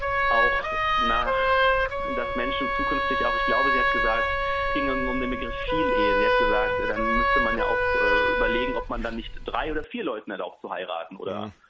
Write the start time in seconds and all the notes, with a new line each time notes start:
0.00 C#5
0.63 D#5
1.25 C5
1.89 C#5
5.67 B4
6.94 C#5
7.58 B4